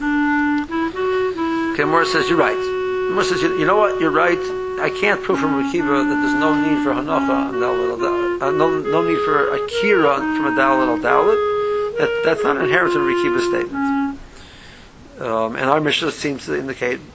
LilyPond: \new Staff \with { instrumentName = "clarinet" } { \time 4/4 \tempo 4 = 136 d'4. e'8 fis'4 e'4 | fis'1~ | fis'1 | cis'4 d'2. |
cis'4 fis'4 f'4 fis'4 | gis'2 ais'4 dis'4~ | dis'4 gis'2 ais'4 | gis'8 fis'8 f'2 cis'4 | }